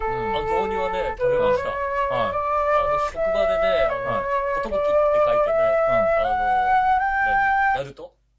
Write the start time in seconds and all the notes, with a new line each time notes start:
0.00 A4
1.19 B4
1.57 C#5
2.32 D5
3.15 E5
3.89 C#5
4.70 D5
5.47 E5
6.23 F#5
6.99 G5